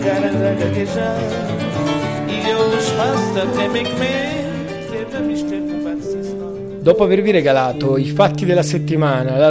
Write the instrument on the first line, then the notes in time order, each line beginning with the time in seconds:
tuba
0.01 D4
0.85 C#4
1.71 D4
2.54 A3
3.44 B3
4.29 C#4
5.15 D4
6.03 G3
6.86 A3
7.71 D3